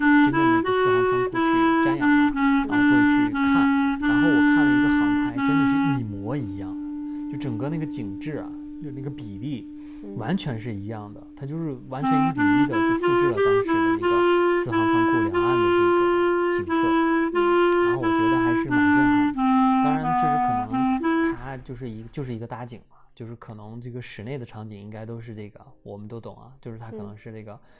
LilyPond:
\new Staff \with { instrumentName = "clarinet" } { \time 4/4 \tempo 4 = 90 d'8 e'8 fis'4 e'4 d'8 cis'8 | d'4 cis'4 d'2 | cis'4 d'2.~ | d'1~ |
d'2 c'8 d'8 e'8 f'8 | g'8 e'8 f'4 e'4 f'4~ | f'4 e'4 f'4 e'4 | d'4 c'4 b4 c'8 e'8 | }